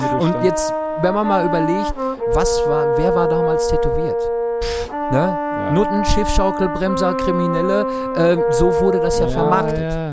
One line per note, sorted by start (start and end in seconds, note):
0.00 0.22 D4
0.22 1.21 D#4
1.22 1.94 D4
1.94 2.17 C4
2.17 4.87 A#3
4.91 6.84 D4
6.84 8.31 C4
8.34 9.32 A#3
9.32 9.79 A3